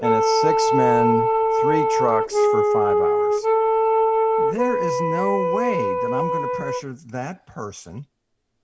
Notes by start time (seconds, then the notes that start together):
0.00 A4
2.31 G#4
3.40 A4
4.56 B4